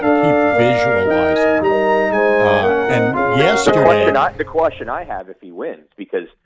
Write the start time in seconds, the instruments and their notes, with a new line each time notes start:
0.00 tuba D4, trombone A4, horn D5, trumpet F5
0.52 tuba A#3, trombone A#4
1.05 tuba D#4, horn D#5, trumpet G5
1.35 trumpet G#5
1.60 tuba G3, trombone D#4, trumpet A#5
1.70 horn A#4
2.10 tuba G#3, horn C5, trumpet G#5
2.61 tuba A#3, trombone C#4, horn A#4, trumpet F#5
2.88 tuba C4, trombone D#4
3.13 tuba C#4, trombone F4, horn G#4, trumpet F5
3.40 trombone F#4, horn A#4
3.65 tuba G#3, trombone G#4, horn C5, trumpet D#5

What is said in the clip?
I keep visualizing it. Uh, and yesterday The question, I, the question I have if he wins, because